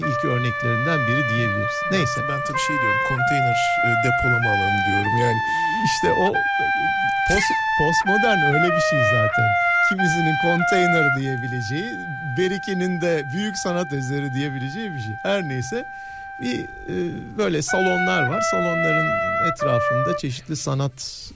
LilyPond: \new Staff \with { instrumentName = "trumpet" } { \time 4/4 \tempo 4 = 95 d''1 | c''4 f''2 g''4 | a''2 g''4.~ g''16 a''16~ | a''8. g''8. f''16 dis''4 f''4 g''16~ |
g''8. f''4 g''2~ g''16~ | g''1~ | g''1 | fis''4 e''2 d''4 | }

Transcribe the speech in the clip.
ilk örneklerinden biri diyebiliriz. Neyse. Ben, ben tabii şey diyorum konteyner e, depolama alanı diyorum yani. İşte o post, postmodern öyle bir şey zaten. Kimisinin konteyner diyebileceği, Beriki'nin de büyük sanat eseri diyebileceği bir şey. Her neyse bir e, böyle salonlar var. Salonların etrafında çeşitli sanat